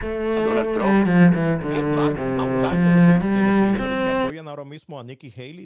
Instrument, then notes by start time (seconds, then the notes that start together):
cello
0.01 A3
0.80 G3
1.05 F3
1.34 E3
1.62 D3
2.17 C3
2.71 F3
3.20 G3
3.78 C4